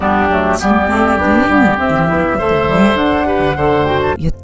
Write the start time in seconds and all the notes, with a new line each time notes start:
0.00 G3 B3 D4 G4
0.29 F#3 A3
0.59 G3 B3 G4 D5
0.89 A3 C4
1.17 B3 D4
1.49 G3 B3
1.77 C4 E5
2.07 B3 E4
2.37 A3 A4 C5
2.68 G3
2.94 D4 F#5
3.25 G4 B4
3.56 D3 A4 C5
3.85 F#4 G5
4.02 A5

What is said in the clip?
心配がゆえにいろんなことをねあの